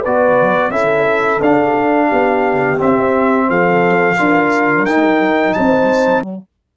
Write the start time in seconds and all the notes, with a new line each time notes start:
0.00 B3 B4 D5
0.06 F#4
0.70 C#4 E4 A4 E5
1.41 D4 F5
2.07 B3 G4
2.77 C4 E5
3.49 F3 A4 F5
4.17 D4 F4 A#4
4.85 D#4 G5
5.53 C4 C5 A5